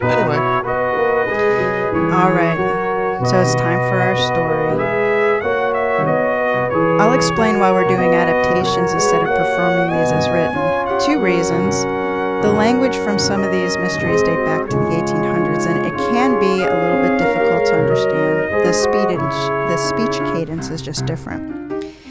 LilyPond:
<<
  \new Staff \with { instrumentName = "trumpet" } { \time 4/4 \tempo 4 = 94 b'8 cis''8 dis''2 cis''4~ | cis''4 dis''2~ dis''8 e''8~ | e''8 fis''8 e''8 dis''4 cis''4.~ | cis''8 dis''4 cis''4 fis''4 gis''8~ |
gis''4 fis''2.~ | fis''4 dis''2 cis''4~ | cis''2 f''2 | dis''2 cis''2 | }
  \new Staff \with { instrumentName = "horn" } { \time 4/4 fis'4 b'2. | ais'4 b'2.~ | b'8 cis''4. b'4. ais'8~ | ais'8 b'4 ais'8 b'8 cis''4 dis''8~ |
dis''8 cis''4 ais'2~ ais'8~ | ais'2 gis'8 fis'8 f'4~ | f'4 gis'4 cis''2~ | cis''4 c''4 gis'2 | }
  \new Staff \with { instrumentName = "trombone" } { \time 4/4 dis'8 e'8 fis'4 gis'2 | fis'2.~ fis'8 gis'8~ | gis'8 fis'2 gis'4 fis'8~ | fis'1~ |
fis'8 f'4 cis'2~ cis'8~ | cis'2 c'4 gis4~ | gis4 f'4 gis'4 ais'4~ | ais'4 gis'8 fis'8 e'2 | }
  \new Staff \with { instrumentName = "tuba" } { \time 4/4 b,4 b8 ais8 gis8 fis8 e4 | fis4 b,4. b8 ais8 gis8~ | gis8 ais4 b4 e4 fis8~ | fis8 b4 fis8 gis8 ais4 b8~ |
b8 cis'4 fis2~ fis8~ | fis2 gis4 cis4~ | cis4 cis'4. c'8 ais8 gis8 | fis4 gis4 cis2 | }
>>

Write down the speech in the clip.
Anyway. All right. So it's time for our story. I'll explain why we're doing adaptations instead of performing these as written. Two reasons. The language from some of these mysteries date back to the 1800s, and it can be a little bit difficult to understand. The speed and the speech cadence is just different.